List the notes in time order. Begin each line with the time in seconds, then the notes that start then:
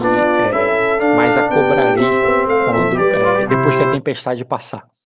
0.00 B3 D4 F4 D5
0.52 C#4 E4 A4 E5
0.99 D4 F5
1.49 B3 G4 G5
1.96 C4 E5
2.24 B3
2.46 A3 C5 F5
2.71 F3 A4 E5
2.94 G3 G4 B4 D5
3.24 F4
3.34 G4
3.48 C3 E4 G4 C5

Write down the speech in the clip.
é, mas a cobrarei quando é, depois que a tempestade passar.